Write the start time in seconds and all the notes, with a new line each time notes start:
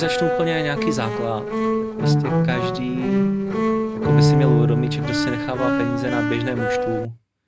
0.00 B3
0.75 A3
1.00 G#3
1.51 A3
2.00 D3
2.28 E3
2.50 F#3
3.02 G3
3.53 A3
4.04 D3
5.04 D4
5.56 C#4
6.05 D4
6.57 B3